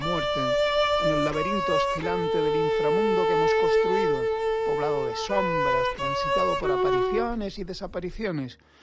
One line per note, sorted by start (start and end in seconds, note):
0.00 1.32 D5
1.33 1.99 C#5
2.02 5.28 A4
5.28 5.94 B4
5.98 6.62 C#5
6.62 7.28 F#4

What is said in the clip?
muerte, en el laberinto oscilante del inframundo que hemos construido, poblado de sombras, transitado por apariciones y desapariciones,